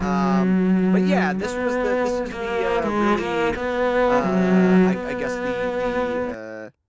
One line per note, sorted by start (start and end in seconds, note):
0.00 1.40 F#3
1.42 2.30 B3
2.31 2.83 A#3
2.83 3.18 G#3
3.18 3.53 A#3
3.55 4.23 B3
4.23 4.93 F#3
4.93 6.34 B3